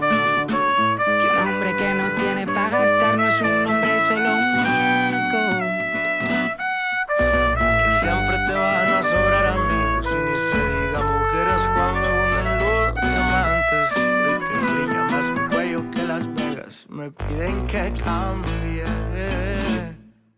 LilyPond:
\new Staff \with { instrumentName = "trumpet" } { \time 4/4 \tempo 4 = 123 d''4 cis''4 d''4 b'4~ | b'4 cis''8 d''4 e''8 d''8 e''8~ | e''8 fis''4 g''4 fis''4 e''8~ | e''4. fis''4 d''4 e''8~ |
e''8 fis''4 e''4 d''4 cis''8~ | cis''8 b'2 a'4.~ | a'8 d''4 e''4 fis''4 e''8~ | e''8 d''4 cis''8 b'8 a'8 b'8 cis''16 d''16 | }